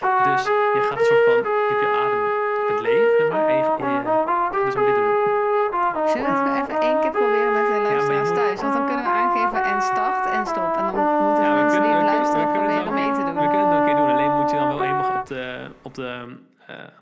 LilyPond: \new Staff \with { instrumentName = "trombone" } { \time 4/4 \tempo 4 = 126 fis'4 gis'4 ais'4 gis'4~ | gis'2 ais'4 dis'4 | cis'8 dis'8 f'8 g'8 gis'2 | f'8 dis'8 cis'4 dis'4 gis'4~ |
gis'2 cis'4 f'4 | fis'2 e'4 d'4~ | d'2. cis'4 | d'2. fis'4 | }